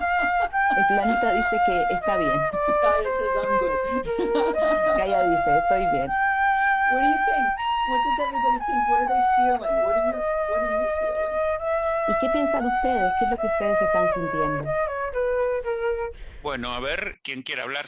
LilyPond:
\new Staff \with { instrumentName = "flute" } { \time 4/4 \tempo 4 = 119 f''4 g''4 f''2 | dis''4 d''4 c''2 | ais'4 dis''4 f''2 | g''2. ais''4~ |
ais''16 b''16 ais''8 gis''4 fis''4 e''4 | dis''2. e''4~ | e''4 fis''4. e''8 dis''4 | cis''4 dis''8 cis''8 b'4 ais'4 | }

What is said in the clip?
El planeta dice que está bien. Gaia says I'm good. Gaia dice, estoy bien. What do you think? What does everybody think? What are they feeling? What are your what are you feeling? ¿Y qué piensan ustedes? ¿Qué es lo que ustedes están sintiendo? Bueno, a ver, ¿quién quiere hablar?